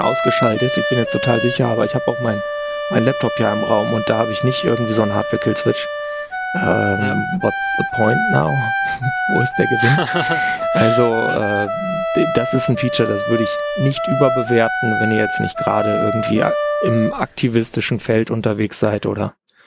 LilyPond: \new Staff \with { instrumentName = "clarinet" } { \time 4/4 \tempo 4 = 112 e''4 d''4 cis''4 d''4~ | d''1~ | d''2.~ d''8. fis''16~ | fis''4.~ fis''16 g''4 fis''4 g''16~ |
g''8. fis''4 g''4 fis''4 e''16~ | e''8. fis''8 g''8 e''2 d''16~ | d''2 e''4 fis''4~ | fis''4 e''4. d''4. | }